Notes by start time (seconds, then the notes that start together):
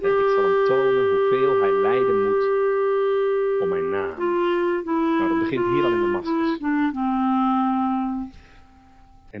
0.00 G4
4.17 F4
4.83 E4
5.53 F4
6.22 E4
6.60 D4
6.92 C4